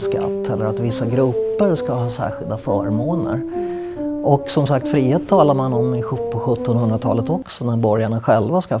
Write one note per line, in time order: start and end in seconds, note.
0.00 0.87 G3
0.87 1.08 C4
1.08 1.30 B3
1.30 1.74 A3
1.75 2.18 B3
2.18 2.62 C#4
2.66 3.08 D4
3.08 3.51 E4
3.51 3.95 F4
3.96 4.36 D4
4.36 4.80 C#4
4.81 5.24 D4
5.29 5.71 G3
5.71 6.14 A3
6.15 6.56 A#3
6.56 7.00 B3
7.02 7.42 C4